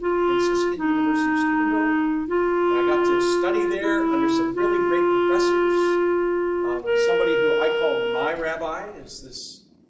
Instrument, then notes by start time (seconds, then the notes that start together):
clarinet
0.00 F4
0.76 D#4
2.27 F4
3.79 E4
4.53 F4
6.83 A#4